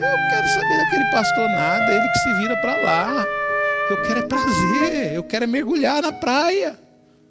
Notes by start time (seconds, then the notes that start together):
0.00 G5
0.61 A5
0.90 G5
1.21 F5
2.42 E5
3.06 D5
4.31 C5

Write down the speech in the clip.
Eu quero saber daquele pastor nada, ele que se vira para lá. Eu quero é prazer, eu quero é mergulhar na praia.